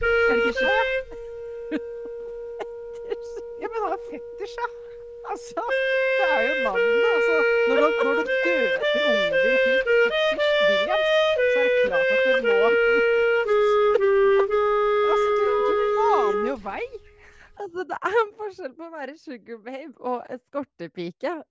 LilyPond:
\new Staff \with { instrumentName = "clarinet" } { \time 4/4 \tempo 4 = 116 ais'4 c''4 ais'2~ | ais'1~ | ais'2. c''4~ | c''4 ais'2. |
c''4 d''4 c''4 ais'8 dis''8 | d''4 dis''4 b'4 c''4 | ais'2 gis'4 g'4 | gis'1 | }